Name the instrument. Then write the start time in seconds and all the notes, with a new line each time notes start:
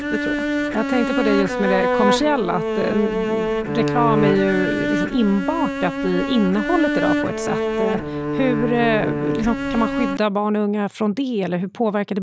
cello
0.00 D4
0.74 C#4
1.47 B3
2.20 A3
3.65 D3
4.36 D4
5.09 C#4
6.54 D4
7.26 A3
7.99 D3
9.45 C#4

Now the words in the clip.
Det tror jag. Jag tänkte på det just med det kommersiella, att eh, reklam är ju liksom inbakat i innehållet idag på ett sätt. Eh, hur eh, liksom, kan man skydda barn och unga från det, eller hur påverkade